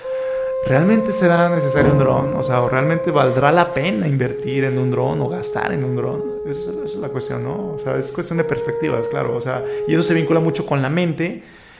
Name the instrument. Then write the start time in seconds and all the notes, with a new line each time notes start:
horn
0.00 C5
4.20 G#4
8.33 A#4
9.51 G#4